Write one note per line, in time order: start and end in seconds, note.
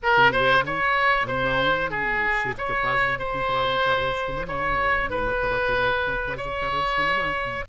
0.02 0.32 A#4
0.32 0.64 C5
0.66 1.27 C#5
1.27 1.90 C5
1.90 2.54 G#4
2.58 3.18 C#5
3.18 4.46 C5
4.47 5.09 C#5
5.09 6.37 B4
6.37 7.65 C#5